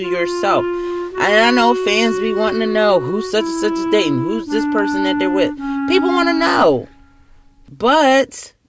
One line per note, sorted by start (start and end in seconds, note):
0.00 1.11 F4
1.11 3.33 F#4
3.34 4.45 E4
4.45 5.55 D4
5.55 6.66 C#4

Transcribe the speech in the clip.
yourself. And I know fans be wanting to know who's such and such is dating, who's this person that they're with. People want to know. But